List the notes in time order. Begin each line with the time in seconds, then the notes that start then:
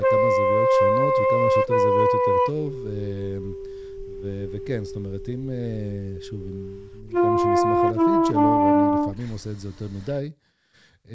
0.00 C5
1.67 B4
2.50 G4
7.08 F4
7.92 E4
8.31 D4